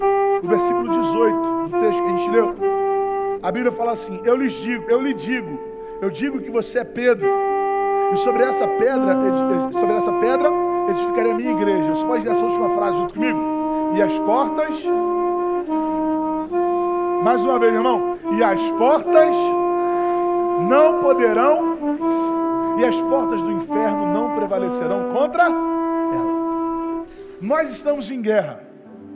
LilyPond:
\new Staff \with { instrumentName = "saxophone" } { \time 4/4 \tempo 4 = 71 g'8 f'8 e'4 f'4 g'4 | a'1~ | a'8 g'2 c'4 f'8~ | f'4. dis'4 f'4 dis'8~ |
dis'4. f'4 dis'4 f'8~ | f'4. e'4 f'4.~ | f'4. e'16 d'16 e'2 | d'4 b4 e'2 | }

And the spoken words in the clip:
o versículo 18 do texto que a gente leu. A Bíblia fala assim: Eu lhes digo, eu lhe digo, eu digo que você é Pedro. E sobre essa pedra, sobre essa pedra edificarei a minha igreja. Você pode ler essa última frase junto comigo? E as portas Mais uma vez, irmão. E as portas não poderão e as portas do inferno não prevalecerão contra ela. Nós estamos em guerra.